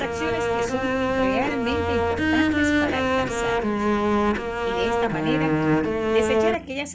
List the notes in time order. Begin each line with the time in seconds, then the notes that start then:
0.00 A#3
0.69 C4
1.47 A#3
2.18 D#4
2.51 D4
2.91 C4
3.27 A#3
3.62 G#3
4.37 A#3
5.11 D#3
5.84 A3